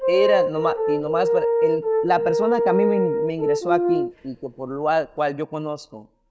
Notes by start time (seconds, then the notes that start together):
0.00 C5
0.54 A#4
0.76 A4
1.05 A#4
1.82 A4
2.06 A#4
3.38 A4
3.61 F4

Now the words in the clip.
Era nomás, y nomás el, la persona que a mí me, me ingresó aquí y que por lo cual yo conozco